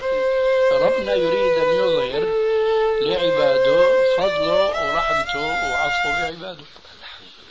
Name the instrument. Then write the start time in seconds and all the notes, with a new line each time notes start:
violin
0.00 C5
1.04 B4
2.11 A4
3.16 C5
4.21 D5
4.73 E5
5.25 F5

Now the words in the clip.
آخره. ربنا يريد أن يظهر لعباده فضله ورحمته وعفوه بعباده.